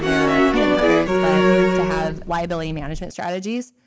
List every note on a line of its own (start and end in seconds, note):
0.00 0.52 A#3
0.00 0.53 C#4
0.00 0.79 F#4
0.00 0.27 F#5
0.27 0.53 E5
0.53 1.05 B3
0.53 0.80 D4
0.53 1.06 D5
0.79 1.07 E4
0.79 1.05 G#4
1.05 2.09 F#3
1.05 2.11 F#4
1.05 2.11 A#4
1.05 2.10 C#5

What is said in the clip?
their payment partners, but to have liability management strategies.